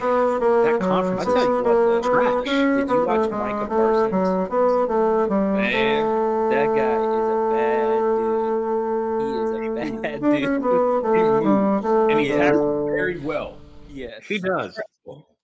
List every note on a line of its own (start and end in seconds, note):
0.00 0.40 B3
0.40 0.79 A#3
0.79 1.19 F#3
1.24 1.63 B3
1.63 2.01 A#3
2.01 2.42 B3
2.45 2.86 C#4
2.87 3.06 B3
3.06 3.27 A3
3.30 3.68 G#3
3.68 4.09 A3
4.10 4.49 F#3
4.49 4.87 B3
4.87 5.28 A3
5.28 5.69 G3
5.71 10.20 A3
10.20 10.40 D4
10.40 10.60 C#4
10.61 11.02 B3
11.02 11.42 A3
11.43 11.81 G3
11.81 12.22 A3
12.27 13.09 D3